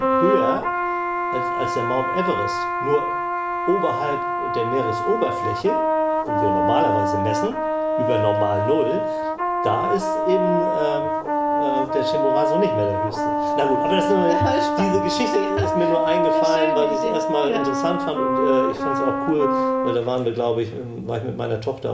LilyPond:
\new Staff \with { instrumentName = "trombone" } { \time 4/4 \tempo 4 = 96 c'4 f'2.~ | f'1~ | f'4 dis'4 d'2 | dis'2. f'4 |
dis'2 d'4 dis'4~ | dis'4 d'2.~ | d'4 dis'2. | cis'4 c'4 cis'4 c'4 | }